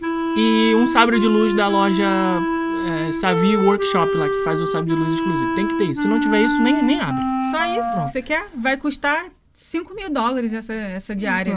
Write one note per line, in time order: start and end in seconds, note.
0.00 1.08 E4
1.10 1.64 F4
1.66 3.25 E4
3.25 3.77 A4
3.77 4.85 G4
4.86 5.94 E4
5.94 7.02 D4
7.05 7.57 C4
7.57 8.11 A#3